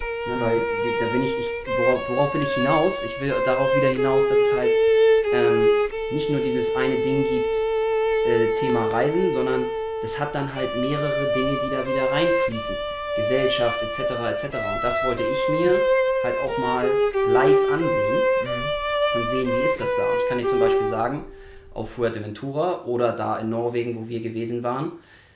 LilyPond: \new Staff \with { instrumentName = "violin" } { \time 4/4 \tempo 4 = 91 ais'2~ ais'8 c''8 cis''4~ | cis''4 c''4 gis'4 a'4 | gis'4 a'2.~ | a'1 |
d''2 c''4 d''4~ | d''2 e''4 c''4~ | c''4 ais'8 gis'8 g'4 c''4 | d''4. c''8 b'4 g'4 | }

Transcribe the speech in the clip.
Ne, mhm. Weil da bin ich, ich worauf, worauf will ich hinaus? Ich will darauf wieder hinaus, dass es halt ähm, nicht nur dieses eine Ding gibt, äh, Thema Reisen, sondern das hat dann halt mehrere Dinge, die da wieder reinfließen. Gesellschaft etc. etc. Und das wollte ich mir halt auch mal live ansehen mhm. und sehen, wie ist das da. Und ich kann dir zum Beispiel sagen, auf Fuerteventura oder da in Norwegen, wo wir gewesen waren,